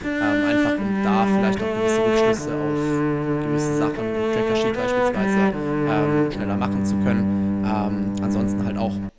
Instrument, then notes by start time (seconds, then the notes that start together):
cello
0.03 D4
0.78 G3
1.58 A3
2.37 D3
3.96 A3
4.74 B3
5.15 G3
5.52 D3
6.33 G2